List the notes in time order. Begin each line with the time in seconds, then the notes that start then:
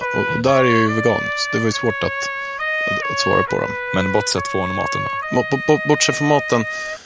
0.00 B4
0.45 C#5
0.88 D5
1.72 C#5
2.58 D#5
3.02 C#5
3.47 B4
4.35 C#5
5.22 D#5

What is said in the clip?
Och, och där är jag ju vegan. Så det var ju svårt att, att, att svara på dem. Men bortsett från maten då? Bortsett från maten.